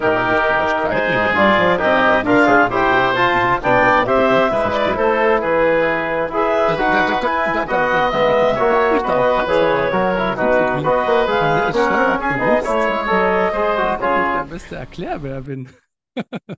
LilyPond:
<<
  \new Staff \with { instrumentName = "clarinet" } { \time 4/4 \tempo 4 = 133 ais'2 c''4 d''4 | dis''4 f''4 g''4 a''4 | g''4 e''4. d''8 c''4 | b'2 e''4 fis''4 |
gis''4 fis''4 e''2 | dis''4 cis''2 b'4 | dis''4 f''4 fis''4 gis''8 dis''8 | cis''4 dis''2 cis''4 | }
  \new Staff \with { instrumentName = "oboe" } { \time 4/4 g'2 gis'2 | g'4 f'4 c''2 | d''4 c''4 b'4 a'4 | gis'2 b'2~ |
b'4 dis''2 cis''4 | b'2 ais'4 fis'4 | b'2 ais'4 gis'4 | cis''2 c''4 gis'4 | }
  \new Staff \with { instrumentName = "trombone" } { \time 4/4 dis'2. f'4 | dis'4 ais'8 gis'8 g'4 f'4 | d'4 g'4 e'2~ | e'2 gis'4 fis'4 |
e'4 fis'4 b4 fis'4~ | fis'4 gis'4 fis'8 e'8 dis'4 | fis'4 gis'4 cis'4. dis'8 | e'4 a'4 gis'8 fis'8 f'4 | }
  \new Staff \with { instrumentName = "bassoon" } { \time 4/4 dis2 gis4 g8 f8 | c'4 d'4 e'4 f'4 | b4 c'4 gis4 a4 | e2 e'4 dis'4 |
e'4 b4 gis4 ais4 | b4 e4 fis4 b,4 | b8 ais8 gis4 ais8 c'8 cis'8 b8 | a8 gis8 fis4 gis4 cis4 | }
>>